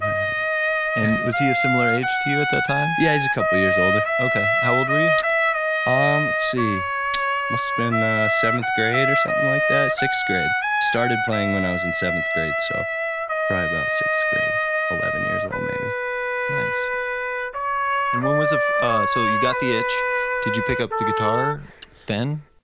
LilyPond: \new Staff \with { instrumentName = "trumpet" } { \time 4/4 \tempo 4 = 89 dis''2 f''4 fis''4 | gis''4 dis''4 e''4~ e''16 dis''8 e''16~ | e''16 dis''4. cis''2 e''16~ | e''8. fis''8 e''8 dis''4 fis''4 gis''16~ |
gis''16 fis''8 e''2. dis''16~ | dis''2. b'4~ | b'2 cis''4 d''4 | cis''4 b'2 a'4 | }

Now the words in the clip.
to learn how to do. That. And was he a similar age to you at that time? Yeah, he's a couple years older. Okay. How old were you? Um, let's see, must have been uh, seventh grade or something like that. Sixth grade. Started playing when I was in seventh grade, so probably about sixth grade, eleven years old maybe. Nice. And when was the, uh, so you got the itch. Did you pick up the guitar then?